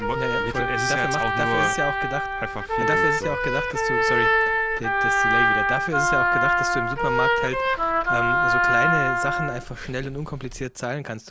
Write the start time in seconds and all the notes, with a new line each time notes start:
0.00 A#4
0.53 G4
2.68 A4
3.22 B4
3.74 A4
4.83 G4
5.91 F4
6.96 A#4
7.51 C5
7.77 E4
8.04 F4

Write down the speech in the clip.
ja, ja, es ist ja dafür, jetzt macht, auch dafür nur ist es ja auch gedacht. einfach viel. Ja, dafür ist es ja auch gedacht, dass du, sorry, der, das Delay wieder. Dafür ist es ja auch gedacht, dass du im Supermarkt halt ähm, so kleine Sachen einfach schnell und unkompliziert zahlen kannst.